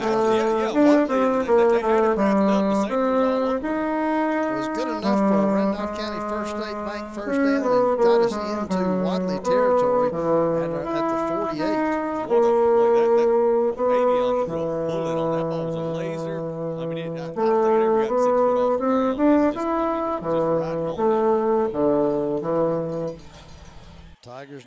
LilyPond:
\new Staff \with { instrumentName = "bassoon" } { \time 4/4 \tempo 4 = 83 a4 d'8 c'8 ais8 a8 g4 | c'4 dis'2 g4 | gis2 cis'8 b8 ais8 gis8 | fis4 b4 e4 e'4 |
dis'4 ais2 b4 | e1 | a4 b4 c'8 d'8 e'4 | e4 a4 d4 e4 | }